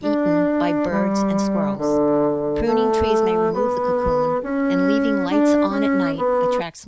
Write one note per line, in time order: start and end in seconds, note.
0.02 0.90 D4
0.90 1.77 G3
1.77 2.66 D3
2.66 3.53 A3
3.53 4.41 B3
4.42 5.29 C#4
5.29 5.69 D4
5.69 6.13 C#4
6.17 6.61 B3